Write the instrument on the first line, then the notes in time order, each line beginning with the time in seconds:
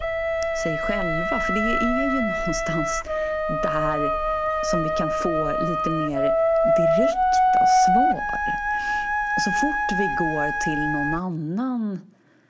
flute
0.00 E5
3.05 D#5
6.12 E5
7.11 F#5
8.13 G#5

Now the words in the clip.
sig själva. För det är ju någonstans där som vi kan få lite mer direkta svar så fort vi går till någon annan